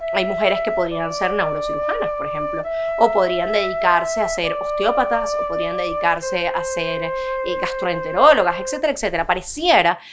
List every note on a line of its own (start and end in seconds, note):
0.00 0.88 E5
0.89 2.63 D5
2.63 4.39 E5
4.42 6.18 D5
6.21 8.86 C5